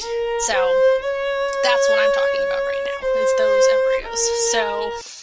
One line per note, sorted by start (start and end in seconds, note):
0.00 0.50 A#4
0.52 1.01 C5
1.01 3.01 C#5
3.01 4.01 C5
4.03 5.01 A#4